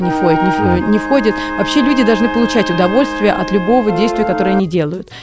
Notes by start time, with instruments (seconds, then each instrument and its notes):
0.00 clarinet D#4, bassoon D#4, oboe A#4, flute G5
0.79 bassoon G#3, oboe C5, flute G#5
3.85 bassoon A3, clarinet F4, flute F5
4.24 clarinet D#4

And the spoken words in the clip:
не входит, не, Мгм. не входит. Вообще люди должны получать удовольствие от любого действия, которое они делают.